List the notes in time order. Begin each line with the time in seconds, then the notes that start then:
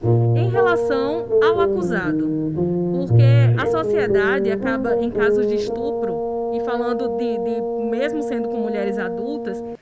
0.02 A#2
0.53 A#3
1.29 A3
1.54 G3
1.79 F3
2.03 D#3
2.56 F3
3.08 A#2
3.62 A#3
3.81 G#3
4.08 G3
4.61 C4
4.84 A#3
5.14 G#3
5.67 A#3